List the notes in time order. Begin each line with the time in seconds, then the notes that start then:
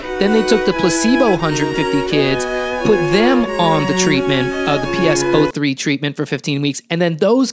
0.00 D#4 F#4 B4 F#5
0.71 E4 G#5
1.38 D#4 F#4 A#4 A#5
1.74 C#4
2.10 B3 D#5 G#5
2.79 F4 C#5
3.08 A#3
3.45 G#3 F#4 A#5
3.82 F#3
4.15 C#4 G#5
4.50 D#5
4.82 C#3 F4 C#5
5.20 B4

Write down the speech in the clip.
Then they took the placebo 150 kids, put them on the treatment, uh, the PS03 treatment for 15 weeks, and then those